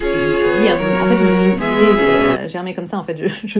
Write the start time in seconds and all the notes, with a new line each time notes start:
0.00 C#4 F4 G#4 C#5
0.41 B3
0.77 F#3 F#4 A#4
1.57 G#3 B3 G#4 E5
1.97 B2 C#4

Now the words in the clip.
Et je me suis dit, euh, en fait, l'idée germait comme ça, en fait, je